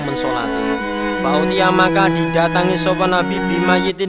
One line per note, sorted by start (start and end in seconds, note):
0.00 0.40 B3
0.00 0.39 D#4
0.00 3.12 B4
0.00 1.55 F#5
0.39 0.79 A3
0.39 0.78 C#4
0.79 1.17 G#3
0.79 1.56 D#4
1.17 1.56 F#3
1.55 3.12 E3
1.55 2.33 E4
1.55 3.11 G#5
2.36 3.14 D#4
3.12 3.89 F#3
3.12 3.90 C#4
3.12 3.90 A#4
3.12 3.90 F#5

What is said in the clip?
mensolati. Fautia maka didatangi sopan Nabi bimayitin